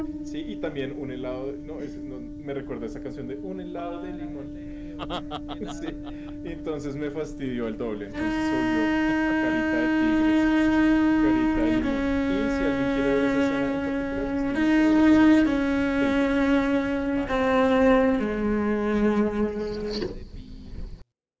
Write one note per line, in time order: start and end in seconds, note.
0.00 8.18 D4
8.18 11.82 D#4
11.82 14.55 C#4
14.55 15.45 D#4
15.45 17.27 C#4
17.28 18.19 C4
18.19 20.01 G#3